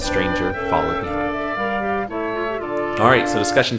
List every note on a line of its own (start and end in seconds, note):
0.00 0.54 B3
0.00 0.53 D4
0.00 0.52 D5
0.00 1.05 G5
0.53 1.06 C#4
0.53 1.56 A4
0.53 1.02 E5
1.02 1.56 D4
1.02 2.07 D5
1.02 1.31 F5
1.32 1.56 E5
1.56 2.08 G3
1.56 1.80 A#4
1.56 2.08 F5
1.80 2.07 G4
2.07 2.60 A3
2.07 2.33 E4
2.07 2.61 C#5
2.07 2.61 E5
2.33 2.46 F4
2.49 2.58 G4
2.58 3.12 D3
2.58 3.62 F4
2.58 3.63 A4
2.58 3.13 D5
3.13 3.63 D4
3.13 3.63 F5